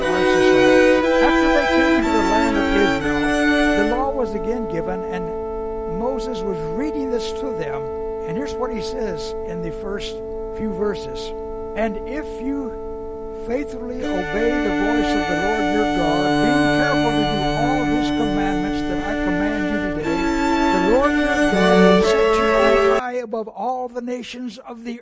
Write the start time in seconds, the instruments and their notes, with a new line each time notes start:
0.00 cello D#4, viola F#4, violin B4 F#5
1.02 viola E4, cello E4, violin G5
2.02 cello C#4, violin A4 A5
2.54 violin G5
3.00 viola D4, cello D4, violin F#5
3.99 cello A3, viola C#4, violin E5
14.00 viola D4, cello D4, violin F#5
16.02 cello D3
18.99 cello D4
20.02 cello C#4, viola E4, violin A5
21.00 cello D4, viola D4, violin F#5
21.51 cello F#3, viola A4, violin D5
22.02 cello A3, violin C#5 E5
22.52 viola G4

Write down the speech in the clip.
our society. After they came into the land of Israel, the law was again given and Moses was reading this to them, and here's what he says in the first few verses. And if you faithfully obey the voice of the Lord your God, being careful to do all his commandments that I command you today, the Lord your God will set you on high above all the nations of the